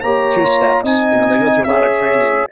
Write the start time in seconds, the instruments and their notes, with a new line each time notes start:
0.00 tuba A#3, trombone G4, horn C#5, trumpet A#5
0.42 trombone F4
0.82 tuba C4, trombone D#4, horn D#5, trumpet G#5
1.63 tuba C#4, trombone G#4, horn C#5, trumpet E5